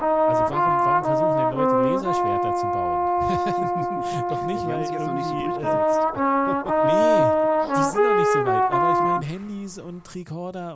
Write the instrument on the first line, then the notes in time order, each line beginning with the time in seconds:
trombone
0.00 D#4
0.52 F4
1.03 D#4
1.54 C4
2.03 F4
5.62 D#4
6.14 C#4
6.68 D#4
7.67 C#4
7.94 G#4
8.45 F#4
8.71 F4